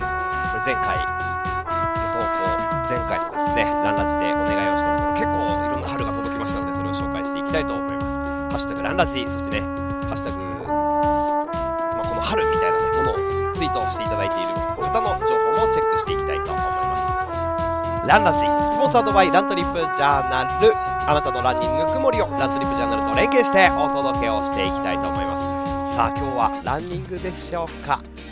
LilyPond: \new Staff \with { instrumentName = "trombone" } { \time 4/4 \tempo 4 = 72 fis'2 e'2 | d'2. cis'4~ | cis'1~ | cis'8. d'4 e'4 a'4 g'16~ |
g'16 fis'8 e'4 fis'8 a'4 g'8 fis'16~ | fis'8. e'4 d'4 cis'4 fis'16~ | fis'4.~ fis'16 dis'4 cis'4~ cis'16~ | cis'1 | }